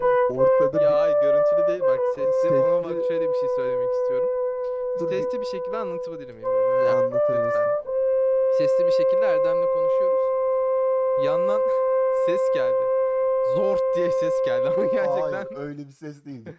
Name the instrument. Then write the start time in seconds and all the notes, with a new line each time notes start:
horn
0.00 B4
0.37 C5
0.73 D5
1.80 C5
1.96 B4
2.17 C5
2.86 B4
6.42 C5
7.11 D5
7.85 C5